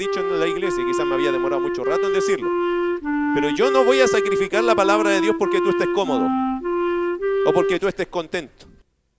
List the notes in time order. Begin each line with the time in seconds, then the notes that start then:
0.00 G4
0.60 F4
1.80 G4
2.38 F4
3.01 D4
3.58 G4
4.51 F4
4.79 E4
5.39 F4
6.01 C4
6.60 F4
7.18 G4